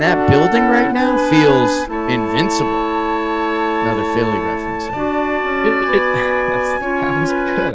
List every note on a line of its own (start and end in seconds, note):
0.00 0.49 D4
0.00 0.47 F#4
0.00 0.94 A4
0.00 0.93 F#5
0.48 0.92 C#4
0.48 0.94 E4
0.92 1.86 B3
0.92 1.86 D4
0.92 1.87 B4
0.92 1.87 G#5
1.86 4.93 A3
1.86 4.90 E4
1.86 4.92 C#5
1.86 5.82 A5
4.92 5.41 D4
4.92 6.81 F#4
4.92 6.80 D5
5.43 5.86 C#4
5.82 6.79 B3
5.82 7.70 G#5
6.79 7.71 C#4
6.79 7.71 F4
6.79 7.27 C#5
7.28 7.71 B4